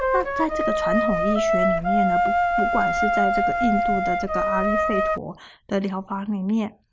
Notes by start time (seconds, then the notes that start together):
0.00 C5
0.24 C#5
0.47 D#5
1.35 E5
1.83 F5
4.26 D#5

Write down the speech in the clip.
那在这个传统医学里面呢，不不管是在这个印度的这个阿育吠陀的疗法里面。